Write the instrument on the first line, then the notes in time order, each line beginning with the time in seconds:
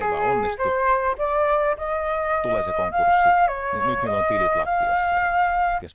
flute
0.00 G#4
0.57 C5
1.18 D5
1.77 D#5
2.91 F5
3.47 C#5
4.06 D#5
4.64 F5